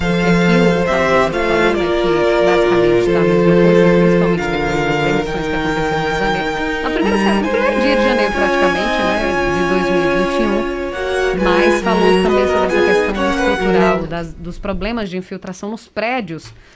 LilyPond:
<<
  \new Staff \with { instrumentName = "violin" } { \time 4/4 \tempo 4 = 137 f''2 e''4 f''4 | d''2. c''4~ | c''2 f''2 | g''1 |
ais''4 gis''2.~ | gis''1~ | gis''4 fis''4 gis''4 ais''4 | dis''4 gis''4 fis''4. e''8 | }
  \new Staff \with { instrumentName = "violin" } { \time 4/4 c''1 | ais'2. a'4~ | a'2 ais'2~ | ais'1~ |
ais'4 c''2 cis''4 | dis''4 cis''2.~ | cis''2 b'4 ais'4 | b'8 ais'8 gis'4 cis''8 b'8 ais'4 | }
  \new Staff \with { instrumentName = "viola" } { \time 4/4 a'2 g'4 f'4~ | f'1~ | f'1 | dis'1~ |
dis'2. f'4 | dis'4 f'2.~ | f'4 fis'4 f'4 fis'4~ | fis'4 f'8 dis'8 cis'4 fis'4 | }
  \new Staff \with { instrumentName = "cello" } { \time 4/4 f2 c'4 a4 | ais2 ais,4 f4~ | f2 d2 | dis2. dis'4 |
g4 gis2 cis'4 | c'4 cis'2.~ | cis'4 ais4 gis4 fis4 | b2 ais4 fis4 | }
>>